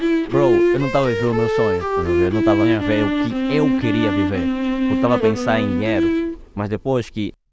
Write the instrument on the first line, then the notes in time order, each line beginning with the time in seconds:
viola
0.00 E4
0.32 F4
0.80 C5
1.05 A#4
1.31 A4
1.80 G4
2.05 F4
2.31 E4
2.79 D4
3.30 C4
3.81 D4
4.32 C4
5.07 B3
5.20 A3
5.33 B3
5.84 E4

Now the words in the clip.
Bro, eu não estava a viver o meu sonho, estás a ver? Eu não estava a viver o que eu queria viver, porque estava a pensar em dinheiro. Mas depois que,